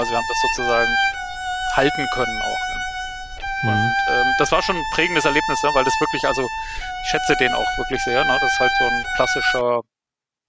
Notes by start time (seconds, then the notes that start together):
0.00 A5
0.57 G5
1.13 F#5
3.41 G5
4.52 A5
6.80 F#5
7.93 G5
9.04 F#5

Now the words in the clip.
Also wir haben das sozusagen halten können auch. Ja. Mhm. Und ähm, das war schon ein prägendes Erlebnis, ne, weil das wirklich, also ich schätze den auch wirklich sehr. Ne? Das ist halt so ein klassischer